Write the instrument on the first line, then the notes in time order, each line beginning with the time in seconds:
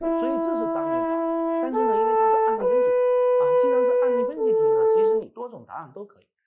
horn
0.01 E4
1.72 A4
2.60 B4
4.36 A4